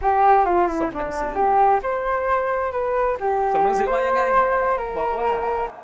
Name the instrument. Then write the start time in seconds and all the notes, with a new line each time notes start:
flute
0.01 G4
0.45 F4
0.67 E4
0.93 D4
1.34 G4
1.83 C5
2.71 B4
3.19 G4
3.86 C5
4.77 A#4